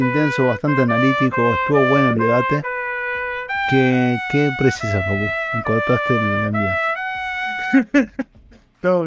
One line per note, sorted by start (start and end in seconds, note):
0.00 0.62 B4
0.66 0.87 C5
0.87 1.31 D5
1.31 1.73 C5
1.73 2.16 D5
2.19 2.62 C5
2.62 3.48 B4
3.48 3.92 G5
3.92 4.79 F#5
4.79 5.64 E5
5.64 6.51 D5
6.53 6.95 E5
6.95 7.82 F#5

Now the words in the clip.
intenso, bastante analítico, estuvo bueno el debate. ¿Qué, qué precisas, Facu? Cortaste el envío. No,